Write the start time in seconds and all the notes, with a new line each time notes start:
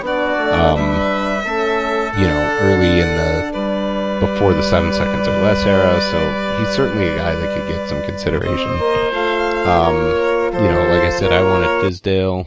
0.00 B3 D4 F#4
0.06 D5
0.37 A3
0.74 G3 B4 E5
1.43 A3 C#4 A4
2.12 D3 D4 F#5
3.52 G3 B4 D5
4.23 G4
8.42 C4 C5 D#5
8.78 A#3
9.11 A3 F4 F5
9.81 A#3 A#4 C#5
10.52 F3 A4 C5
11.21 A#3 A#4 C#5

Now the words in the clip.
Um, you know, early in the before the seven seconds or less era, so he's certainly a guy that could get some consideration. Um, you know, like I said, I wanted Fizdale.